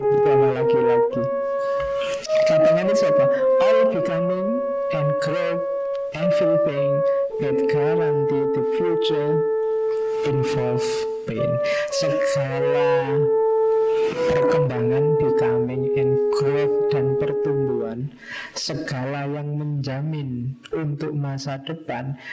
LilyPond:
\new Staff \with { instrumentName = "horn" } { \time 4/4 \tempo 4 = 107 gis'4 ais'4 cis''2 | dis''4 cis''4 c''4 cis''4~ | cis''2. d''4 | cis''4 a'2.~ |
a'1~ | a'16 d''4 cis''4 b'4 a'8.~ | a'4~ a'16 b'4 a'4.~ a'16 | gis'1 | }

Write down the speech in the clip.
sama laki-laki. Katanya ini siapa? All becoming and grow everything that guarantee the future involve segala perkembangan becoming and growth dan pertumbuhan segala yang menjamin untuk masa depan